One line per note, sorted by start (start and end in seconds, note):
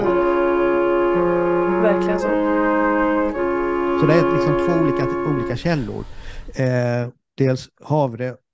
0.00 1.12 C#3
0.00 2.23 F4
0.00 5.56 G#4
0.00 2.20 C#5
1.13 1.66 F3
1.66 2.21 F#3
2.20 3.33 G#3
2.20 3.34 D#4
2.20 3.31 C5
3.32 5.56 C#3
3.32 5.56 F4
3.32 5.55 C#5